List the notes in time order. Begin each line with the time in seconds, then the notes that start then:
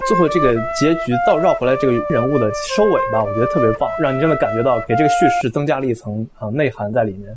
0.00 C5
0.26 D5
0.55 E5
1.10 F5
1.33 E5
1.61 D5
2.69 C5
3.23 D5
3.79 E5
4.88 F5